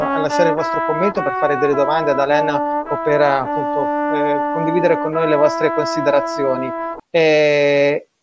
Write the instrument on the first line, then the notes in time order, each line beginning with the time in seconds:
trombone
0.00 C#4
0.29 D4
0.58 E4
1.15 F#4
1.71 E4
2.29 D4
2.85 E4
3.43 D4
5.12 E4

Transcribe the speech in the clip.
a lasciare il vostro commento per fare delle domande ad Alena o per appunto eh, condividere con noi le vostre considerazioni. E